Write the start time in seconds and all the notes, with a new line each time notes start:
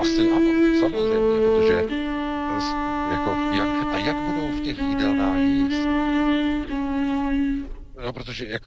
0.00 E4
0.93 A3
1.89 D4
4.77 C#4
5.69 D4
6.69 C#4